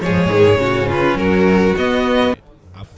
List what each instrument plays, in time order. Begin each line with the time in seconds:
0.00 cello F3, viola G#3, violin G#4 C#5
0.31 cello D#3
0.55 cello C#3, viola C#4, violin F#4
0.88 violin F4 B4
1.15 cello F#3, violin F#4 A#4
1.77 viola B3, cello B3, violin D#5